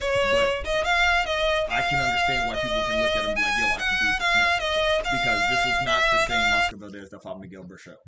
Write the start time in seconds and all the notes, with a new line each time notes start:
0.01 C#5
0.64 D#5
0.84 F5
1.25 D#5
1.70 F5
2.53 D#5
3.35 G#5
3.78 F#5
4.19 F5
4.59 D#5
5.04 F5
5.86 E5
6.28 F5